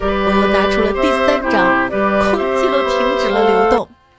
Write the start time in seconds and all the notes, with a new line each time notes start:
0.00 G3 G4 B4 D5
0.94 C4 C5 E5
1.41 C3 E4 G4 C5
1.89 G3 G4 B4 D5
2.36 C4 C5 E5
2.83 B3
3.30 A3 A4 F5